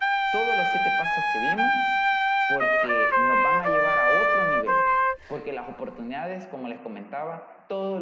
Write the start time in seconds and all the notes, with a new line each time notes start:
0.00 G5
1.03 G#5
1.57 G5
2.59 D#5
2.88 D5
3.11 C5
3.64 D5
4.66 C5